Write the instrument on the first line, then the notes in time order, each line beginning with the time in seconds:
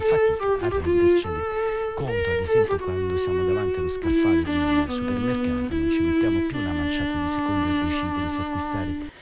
viola
0.00 A4
0.39 G4
0.61 F4
0.71 G4
0.85 F4
1.23 A4
2.07 A#4
2.47 A4
2.68 G4
2.79 F#4
4.03 E4
4.46 D4
4.87 B3
5.70 E4
6.52 D4